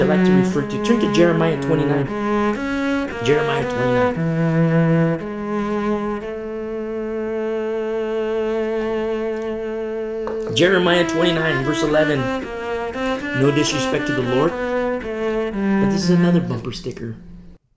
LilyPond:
\new Staff \with { instrumentName = "cello" } { \time 4/4 \tempo 4 = 116 fis4 gis2 cis4 | gis4 cis'4 ais4 b4 | e2 gis2 | a1~ |
a1~ | a4 e'4 f'8 e'8 d'8 c'8 | ais4 c'8 d'8 e'8 c'8 d'8 c'8 | b4 a4 g4 f4 | }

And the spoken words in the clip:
I like to refer to. Turn to Jeremiah 29. Jeremiah 29. Jeremiah 29, verse 11. No disrespect to the Lord, but this is another bumper sticker.